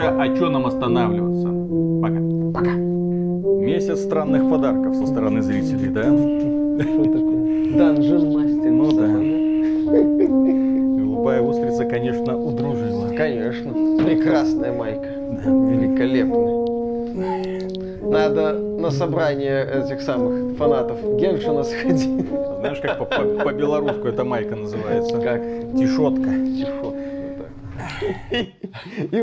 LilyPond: \new Staff \with { instrumentName = "tuba" } { \time 4/4 \tempo 4 = 70 c'4 f4 e4 f4 | g4 c'2 d'4 | dis'4 d'4 dis'4. d'8 | c'4 ais2. |
dis'4 cis'4 c'4 ais4 | fis4 gis4 cis4 cis'8 b8 | ais8 gis8 ais8 c'8 cis'4 gis4~ | gis4 ais4 c'4 cis'4 | }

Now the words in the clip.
А что нам останавливаться? Пока. Пока. Месяц странных подарков со стороны зрителей, да? Что такое? Данжен мастер. Ну да. Голубая устрица, конечно, удружила. Конечно. Прекрасная майка. Да. Великолепная. Надо на собрание этих самых фанатов Геншина сходить. Знаешь, как по-белорусски эта майка называется? Как? Тишотка. Тишотка. Вот так. И